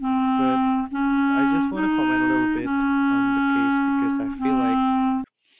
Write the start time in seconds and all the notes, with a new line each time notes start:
0.00 C4
0.91 C#4
1.73 D#4
2.62 C#4
4.37 C4